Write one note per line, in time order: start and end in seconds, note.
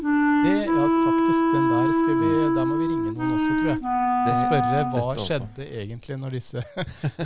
0.00 0.63 D4
0.63 3.15 E4
3.15 3.78 D#4
3.80 5.06 B3